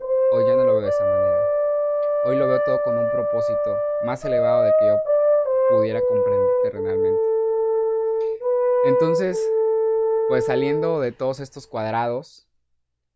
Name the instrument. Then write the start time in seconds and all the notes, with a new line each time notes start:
horn
0.00 C5
0.82 D5
4.22 D#5
5.06 D5
5.45 C5
5.90 B4
6.75 A4
8.40 B4
9.30 A4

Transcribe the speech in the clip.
Hoy ya no lo veo de esa manera. Hoy lo veo todo con un propósito más elevado del que yo pudiera comprender terrenalmente. Entonces, pues saliendo de todos estos cuadrados